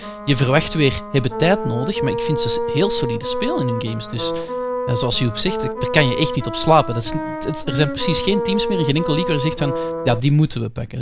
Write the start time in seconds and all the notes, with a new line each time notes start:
0.00 G#3
1.29 A3
1.93 A#3
3.20 B3
3.84 G#3
4.15 E3
4.45 B3
5.12 G#3
5.44 A3
5.74 B3
6.38 E4
7.04 D#4
7.65 C#4
7.97 B3
8.29 A#3
8.95 B3
9.56 E3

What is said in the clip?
Je verwacht weer, hebben tijd nodig, maar ik vind ze heel solide spelen in hun games. Dus zoals Joep zegt, daar kan je echt niet op slapen. Dat is, het- er zijn precies geen teams meer in geen enkel league waar je zegt van, ja, die moeten we pakken.